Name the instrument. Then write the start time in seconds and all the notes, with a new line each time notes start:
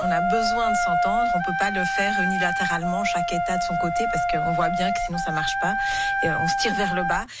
flute
0.00 F5
1.39 G5
2.80 F5
5.12 G5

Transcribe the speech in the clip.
on a besoin de s'entendre. On peut pas le faire unilatéralement, chaque État de son côté, parce qu'on voit bien que sinon ça marche pas. Et on se tire vers le bas.